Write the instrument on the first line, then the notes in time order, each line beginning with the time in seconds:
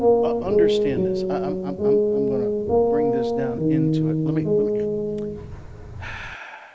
tuba
0.00 A#3
0.48 G#3
0.95 F#3
1.78 G#3
2.68 A#3
3.57 D#3
4.44 G#3